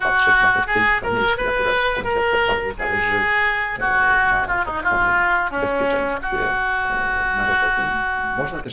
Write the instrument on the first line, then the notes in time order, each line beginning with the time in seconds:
oboe
0.00 F#4
0.66 G#4
1.03 A#4
1.37 B4
2.04 A#4
2.78 G#4
3.79 F#4
4.47 F4
4.65 D#4
4.83 F4
5.50 C#4
6.22 F#4